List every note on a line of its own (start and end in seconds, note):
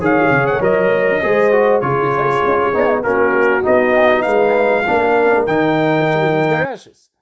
0.00 0.30 D#3
0.00 0.60 G#4
0.00 1.22 C#5
0.00 0.46 F5
0.30 0.60 C#3
0.46 0.61 F#5
0.60 1.21 F#3
0.60 1.21 A#4
0.60 1.80 D#5
1.23 1.82 G#3
1.23 1.51 G#4
1.23 1.84 C5
1.51 1.82 F#4
1.80 2.42 C#3
1.80 2.73 F4
1.80 3.05 G#4
1.80 3.01 C#5
2.45 2.73 C#4
2.73 3.04 B3
2.73 3.03 D#4
3.03 3.64 A#3
3.03 3.62 C#4
3.03 4.22 F#4
3.03 3.63 A#4
3.62 4.26 B3
3.62 4.83 D#4
3.62 4.22 D#5
4.22 4.87 G#3
4.22 4.83 B4
4.22 5.43 F5
4.86 5.46 A#3
4.86 5.47 D4
4.86 6.65 A#4
5.46 6.65 D#3
5.46 6.65 D#4
5.46 6.65 G5